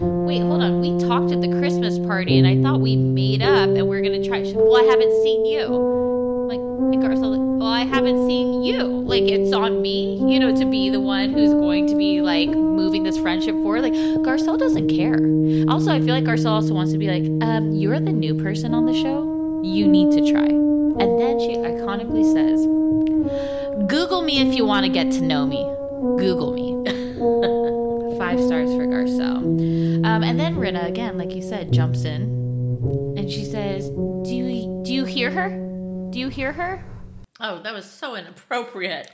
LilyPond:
\new Staff \with { instrumentName = "tuba" } { \time 4/4 \tempo 4 = 53 f2 c4 g4 | a4 b4 c'4 b4 | g4 c'4 d'4 dis'4~ | dis'4 dis2.~ |
dis8 dis'4 d'4 ais4 dis'8~ | dis'8 cis'4 c'4 cis'8 b4 | ais4 b4 e4 fis4 | b,4 cis4 fis2 | }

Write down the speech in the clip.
wait, hold on. We talked at the Christmas party and I thought we made up and we are going to try. Well, I haven't seen you. And Garcelle's like, well, I haven't seen you. Like, it's on me, you know, to be the one who's going to be like moving this friendship forward. Like, Garcelle doesn't care. Also, I feel like Garcelle also wants to be like, um, you're the new person on the show. You need to try. And then she iconically says, Google me if you want to get to know me. Google me. Five stars for Garcelle. Um, and then Rinna, again, like you said, jumps in and she says, "Do you do you hear her? Do you hear her?" Oh, that was so inappropriate.